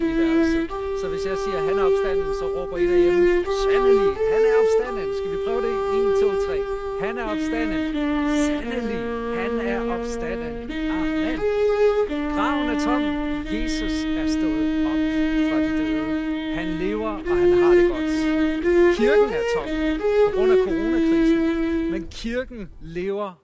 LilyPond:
\new Staff \with { instrumentName = "viola" } { \time 4/4 \tempo 4 = 87 e'4 g'2. | f'4 g'4 a'4 g'4~ | g'2~ g'8 dis'4 d'8~ | d'8 ais2. dis'8~ |
dis'8 gis'4 d'2 dis'8~ | dis'1~ | dis'4 f'4 dis'4 f'8 gis'8 | ais'8 dis'8 gis'8 fis'8 e'2 | }